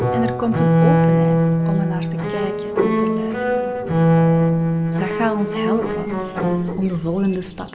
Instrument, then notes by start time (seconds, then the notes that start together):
double bass
0.00 B2
0.54 E3
2.22 G#3
2.80 A3
3.33 B3
3.88 E3
4.98 G#3
5.54 A3
5.84 G#3
6.10 F#3
6.41 F3